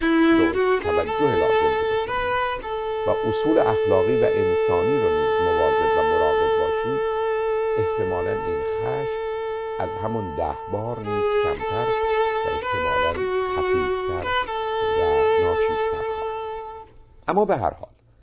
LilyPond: \new Staff \with { instrumentName = "violin" } { \time 4/4 \tempo 4 = 114 e'4 fis'8 gis'8 a'2 | b'4 a'2.~ | a'1~ | a'1~ |
a'1~ | a'4 gis'4 a'2 | b'4 fis'2 b'8 a'8~ | a'1 | }